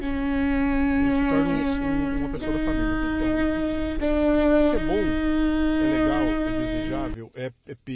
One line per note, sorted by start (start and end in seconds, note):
0.00 2.37 C#4
2.41 3.99 D#4
4.00 4.76 D4
4.76 7.13 D#4